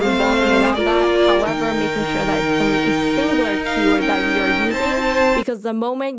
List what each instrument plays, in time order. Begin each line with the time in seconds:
0.00 cello A3, viola C4, violin C5 F5
0.73 cello A#3, viola F4, violin A#4 D5
1.43 cello D#3, viola D#4, violin G5
3.27 cello D#4
3.64 violin F5
3.96 cello C#4, violin G5
4.70 cello C4, violin C5 A5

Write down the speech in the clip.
revolving around that. However, making sure that it's only a singular keyword that you're using because the moment